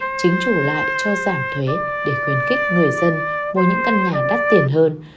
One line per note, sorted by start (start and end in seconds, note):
0.00 1.64 C5
1.67 3.56 D5
3.56 4.11 C5
4.12 4.67 D5